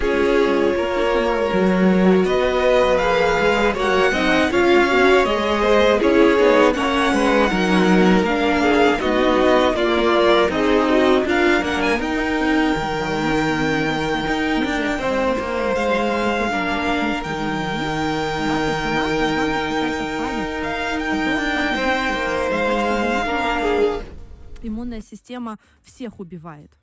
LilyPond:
<<
  \new Staff \with { instrumentName = "violin" } { \time 4/4 \tempo 4 = 80 cis''2. dis''4 | f''4 fis''4 f''4 dis''4 | cis''4 fis''2 f''4 | dis''4 d''4 dis''4 f''8 fis''16 gis''16 |
g''1~ | g''4 f''2 g''4~ | g''2.~ g''8 f''8 | g''2 f''2 | }
  \new Staff \with { instrumentName = "violin" } { \time 4/4 gis'4 ais'2 b'4~ | b'4 cis''8 dis''8 cis''4. c''8 | gis'4 cis''8 b'8 ais'4. gis'8 | fis'4 f'4 dis'4 ais'4~ |
ais'1 | c''2 ais'2~ | ais'1~ | ais'4 c''2 ais'8 gis'8 | }
  \new Staff \with { instrumentName = "viola" } { \time 4/4 f'2 fis'2 | gis'4 fis'8 dis'8 f'8 fis'8 gis'4 | e'8 dis'8 cis'4 dis'4 d'4 | dis'4 ais8 ais'8 gis'8 fis'8 f'8 d'8 |
dis'1~ | dis'2 d'4 dis'4~ | dis'1~ | dis'2. d'4 | }
  \new Staff \with { instrumentName = "cello" } { \time 4/4 cis'4 ais4 fis4 b4 | ais8 gis8 ais8 c'8 cis'4 gis4 | cis'8 b8 ais8 gis8 fis4 ais4 | b4 ais4 c'4 d'8 ais8 |
dis'4 dis2 dis'8 d'8 | c'8 ais8 gis4 ais4 dis4~ | dis2. dis'4~ | dis'8 d'8 c'8 ais8 gis4 ais4 | }
>>